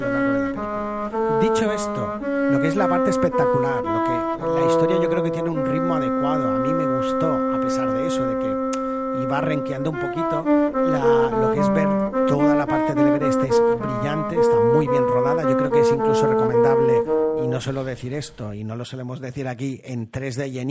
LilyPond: \new Staff \with { instrumentName = "bassoon" } { \time 4/4 \tempo 4 = 109 cis'4 gis4 a4 gis4 | cis'4 c'4 b4 e'4 | e2 c'2~ | c'1~ |
c'2 f'8 e'8 d'8 c'8 | ais8 a8 g4 c'8 d'8 dis'8 d'8 | c'8 ais8 gis4 ais4 b4 | c'8 ais8 a4 ais4 dis4 | }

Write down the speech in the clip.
lo largo de la película. Dicho esto, lo que es la parte espectacular, lo que la historia yo creo que tiene un ritmo adecuado. A mí me gustó, a pesar de eso, de que iba renqueando un poquito, lo que es ver Toda la parte del Everest es brillante, está muy bien rodada. Yo creo que es incluso recomendable, y no suelo decir esto, y no lo solemos decir aquí, en 3D y en